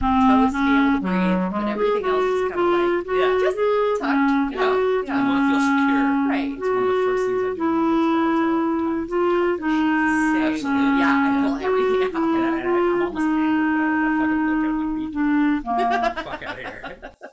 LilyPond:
\new Staff \with { instrumentName = "clarinet" } { \time 4/4 \tempo 4 = 119 c'4 cis'4 fis4 gis8 gis'8 | fis'4 f'4 fis'4 gis'4 | cis'4 fis'4 cis'2~ | cis'4 fis'2 e'4~ |
e'2 f'4 dis'4~ | dis'4 cis'2 fis'4 | e'4 f'4 dis'2~ | dis'2 d'4 ais4 | }